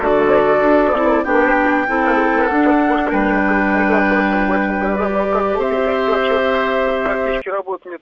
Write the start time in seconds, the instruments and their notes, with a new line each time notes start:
0.00 bassoon D3, clarinet F#4, oboe A4, flute D5
0.61 bassoon D4
0.93 bassoon C4, clarinet E4
1.24 bassoon B3, clarinet D4, oboe G4, flute G5
1.87 bassoon C4, clarinet E4, oboe A4
2.45 clarinet D4, bassoon D4, flute F#5
3.11 bassoon G3, oboe B4, flute G5
4.95 clarinet G4, flute D5
5.57 bassoon C4, oboe C5, flute E5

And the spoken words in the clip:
Вы знаете, вот то, что вы говорите, э, наверное, все-таки больше применимо к, к мегаполисам, к большим городам, а как глубин, там ведь вообще практически работы нет.